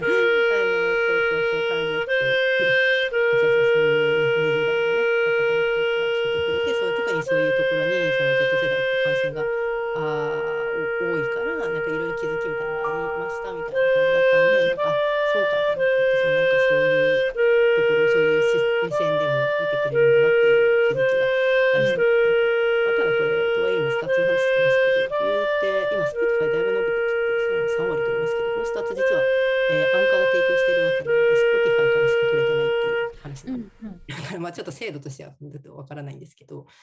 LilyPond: \new Staff \with { instrumentName = "clarinet" } { \time 4/4 \tempo 4 = 58 ais'2 c''4 ais'4~ | ais'2. c''4~ | c''4 ais'2.~ | ais'4~ ais'16 c''4 d''4 c''8.~ |
c''8. ais'4. d''4 ais'8.~ | ais'16 c''4 ais'2 c''8.~ | c''16 d''4 ais'2~ ais'8. | c''2 ais'2 | }